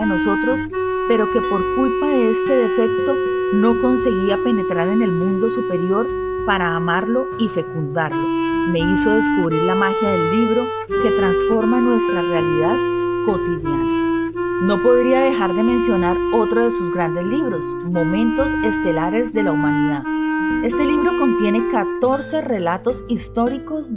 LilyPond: \new Staff \with { instrumentName = "clarinet" } { \time 4/4 \tempo 4 = 87 dis'4 fis'2.~ | fis'1~ | fis'2.~ fis'8. e'16~ | e'8. d'4 a'2 g'16~ |
g'8. f'2. e'16~ | e'8. f'2.~ f'16~ | f'2 dis'2 | d'4 dis'4 f'2 | }